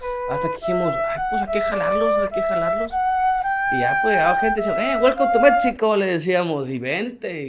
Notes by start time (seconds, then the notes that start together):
0.00 B4
0.61 E5
1.16 F#5
1.46 E5
1.71 D5
2.30 E5
2.90 F#5
3.43 G5
4.57 E5
5.15 F5